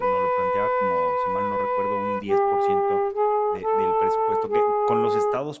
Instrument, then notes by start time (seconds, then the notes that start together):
saxophone
0.00 B4
2.26 G4
3.12 G#4
3.61 A4
4.47 G#4